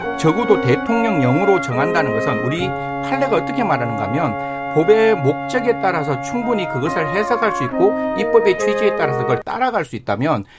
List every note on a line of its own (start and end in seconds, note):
0.00 0.45 A#3
0.00 1.72 C#4
0.00 0.83 A#4
0.00 0.86 F#5
0.46 0.86 C4
0.83 1.71 C#4
0.83 8.11 G#4
0.83 1.70 F5
1.70 2.57 G#3
1.70 2.56 C4
1.70 2.56 D#5
2.56 6.87 C#3
2.56 6.40 C#4
2.56 6.86 F5
6.40 6.83 D#4
6.85 7.70 C#4
6.85 7.70 F4
6.85 7.27 D#5
7.27 7.70 C#5
7.70 8.13 C4
7.70 8.56 D#4
7.70 9.42 D#5
8.16 8.56 A#3
8.16 8.57 A#4
8.56 9.41 G#3
8.56 8.99 G#4
8.56 8.98 C5
8.98 9.41 F#4
8.98 9.41 A#4